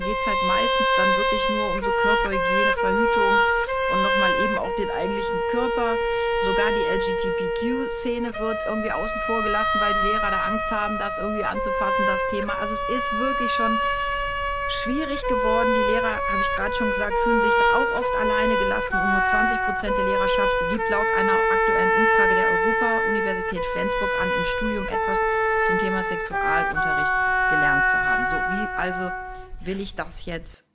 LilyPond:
\new Staff \with { instrumentName = "oboe" } { \time 4/4 \tempo 4 = 65 c''2 ais'8 c''8 ais'4 | c''4 ais'2.~ | ais'4 dis''2.~ | dis''8 c''4 cis''2~ cis''8~ |
cis''8 b'4 cis''8 b'8 ais'4 b'8~ | b'8 fis'4 b'4 a'4.~ | a'4. b'4. a'4~ | a'8 g'8 fis'2. | }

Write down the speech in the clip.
geht's halt meistens dann wirklich nur um so Körperhygiene, Verhütung und nochmal eben auch den eigentlichen Körper. Sogar die LGBTQ-Szene wird irgendwie außen vor gelassen, weil die Lehrer da Angst haben, das irgendwie anzufassen, das Thema. Also es ist wirklich schon schwierig geworden. Die Lehrer, habe ich gerade schon gesagt, fühlen sich da auch oft alleine gelassen und nur 20 Prozent der Lehrerschaft, die gibt laut einer aktuellen Umfrage der Europa-Universität Flensburg an, im Studium etwas zum Thema Sexualunterricht gelernt zu haben. So, wie also will ich das jetzt